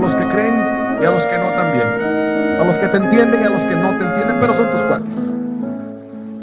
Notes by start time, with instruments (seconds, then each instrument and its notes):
0.00 tuba C4, trombone F#4, horn D#5, trumpet D#5
0.96 trombone A#4, horn D5, trumpet F5
1.02 tuba A#3
1.98 tuba D#4, horn D#5, trumpet F#5
2.51 tuba C#4
2.99 tuba C4, trombone G#4, trumpet G#5
3.99 tuba C#4, horn C#5, trumpet F5
4.47 horn C5